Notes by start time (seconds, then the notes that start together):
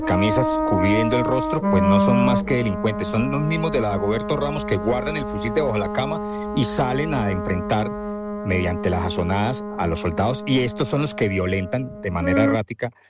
0.00 D#4
1.61 G3
2.44 G#3
12.19 C#4